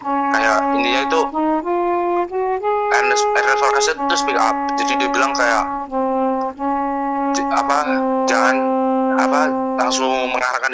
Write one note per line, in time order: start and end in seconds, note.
0.01 1.31 C#4
1.31 1.61 D#4
1.61 2.26 F4
2.27 2.59 F#4
2.59 3.90 G#4
3.93 5.87 C#4
5.87 6.52 C4
6.54 7.81 C#4
7.81 10.42 C4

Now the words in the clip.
Kayak intinya itu Ernest Ernest tuh speak up. Jadi dia bilang kayak apa jangan apa langsung mengarahkan